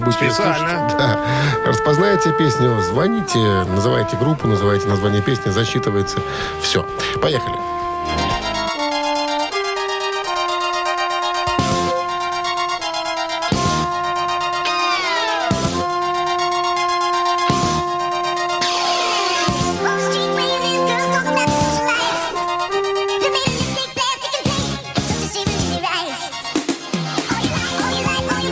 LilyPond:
\new Staff \with { instrumentName = "trombone" } { \time 4/4 \tempo 4 = 82 e'4 d'4 a'2 | g'8 f'8 e'4 g'2~ | g'2 f'4. e'8 | d'4 g'4 f'2~ |
f'4. e'4 f'4.~ | f'8 e'4 f'2~ f'8~ | f'2. g'4 | f'4 d'4 e'8 f'8 g'4 | }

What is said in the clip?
будете Специально. слушать. Да. Распознаете песню, звоните, называйте группу, называйте название песни, засчитывается. Все. Поехали.